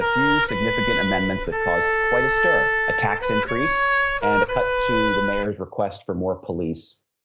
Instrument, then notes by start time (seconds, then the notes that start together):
oboe
0.00 A#4
0.47 B4
1.51 A4
3.21 B4
3.47 C#5
4.21 A#4
4.48 B4